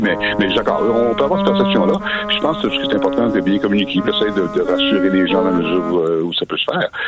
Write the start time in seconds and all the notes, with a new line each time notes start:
0.01 G#2
0.66 G#3
1.31 G3
1.98 G#3
2.64 C#3
3.94 G#3
4.63 C#4
5.27 A3
5.61 G#3